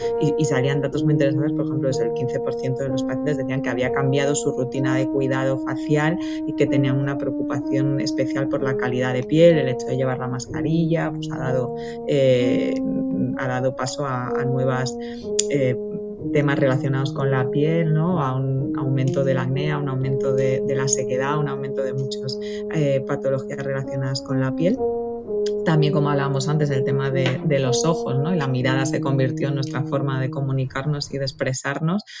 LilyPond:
\new Staff \with { instrumentName = "tuba" } { \time 4/4 \tempo 4 = 63 ais4 dis4 ais4 c'4 | ais4 dis'2 d'4 | dis'4 gis4 ais4 dis4 | ais4 c'4 cis'4 ais4 |
gis4 dis4 gis4 cis8 dis8 | f8 fis8 gis2.~ | gis4 cis'8 c'8 ais8 gis8 g4 | gis8 f8 ais4 dis2 | }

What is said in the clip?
y, salían datos muy interesantes, por ejemplo, desde el 15% de los pacientes decían que había cambiado su rutina de cuidado facial y que tenían una preocupación especial por la calidad de piel, el hecho de llevar la mascarilla, pues ha dado, eh, ha dado paso a, nuevas eh, temas relacionados con la piel, ¿no? A un aumento del acné, a un aumento de, la sequedad, a un aumento de muchas eh, patologías relacionadas con la piel. También, como hablábamos antes, el tema de, los ojos, ¿no? Y la mirada se convirtió en nuestra forma de comunicarnos y de expresarnos.